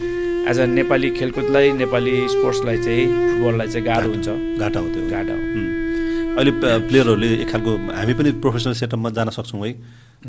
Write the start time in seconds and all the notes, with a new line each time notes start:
0.00 F4
1.33 G#4
1.79 G4
2.68 F4
3.60 E4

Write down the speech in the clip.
एज अ नेपाली खेलकुदलाई नेपाली स्पोर्ट्सलाई चाहिँ फुटबललाई चाहिँ गाह्रो हुन्छ। घाटा हो त्यो। घाटा हो। अहिले प्लेयरहरूले एक खालको हामी पनि प्रोफेसनल सेटअपमा जान सक्छौँ है।